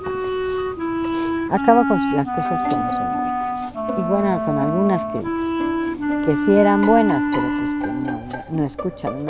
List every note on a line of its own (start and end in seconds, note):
0.00 0.74 F#4
0.76 1.50 E4
1.52 2.24 C#4
2.24 3.72 B3
3.73 5.22 A3
5.22 5.96 E4
5.98 8.20 D4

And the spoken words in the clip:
pandemia. Acaba con las cosas que no son buenas. Y bueno, con algunas que, que sí eran buenas, pero pues que no, no escucharon